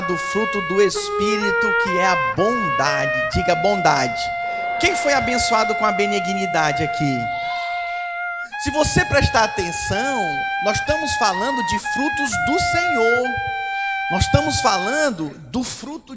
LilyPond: \new Staff \with { instrumentName = "trumpet" } { \time 4/4 \tempo 4 = 127 cis''2 gis'4 ais'4 | c''4 cis''4 dis''4 f''4~ | f''1~ | f''1~ |
f''2 gis''2~ | gis''4 g''2 gis''4 | ais''4 gis''4 f''2 | g''1 | }